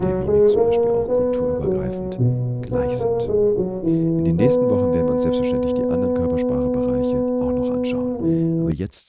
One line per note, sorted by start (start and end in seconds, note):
0.00 0.26 F#3
0.26 0.53 G#3
0.55 1.08 A#3
1.08 1.62 B3
1.64 2.18 F#3
2.18 2.71 B2
2.71 2.99 B3
2.99 3.27 A#3
3.27 3.54 G#3
3.57 3.82 F#3
3.82 4.37 E3
4.38 8.20 B3
8.20 8.72 E3